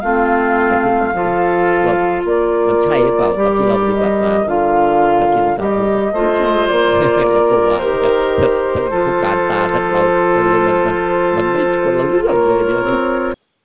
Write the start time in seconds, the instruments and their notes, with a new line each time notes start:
0.00 bassoon A3, clarinet C4, oboe F4, flute F5
1.12 bassoon F3, clarinet F4, oboe A4
2.24 bassoon A#3, oboe A#4, flute D5
3.35 bassoon G3, clarinet G4
3.94 flute D#5
4.45 bassoon D3, clarinet F4, flute F5
5.56 bassoon G3, clarinet G4, flute D#5
6.12 bassoon A3, clarinet F4, oboe C5
6.67 bassoon A#3, flute D5
7.29 oboe A#4
7.78 bassoon D#3, clarinet G4, flute C5
8.90 bassoon F3, clarinet F4, oboe A4
12.24 bassoon A#3, oboe A#4, flute C#5
12.82 bassoon C4